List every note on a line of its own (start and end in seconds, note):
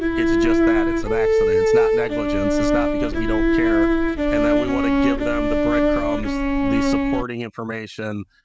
0.00 1.03 E4
1.06 2.09 A4
2.09 3.13 D4
3.14 4.17 E4
4.17 4.66 D4
4.66 5.17 C#4
5.19 6.22 D4
6.23 7.23 C#4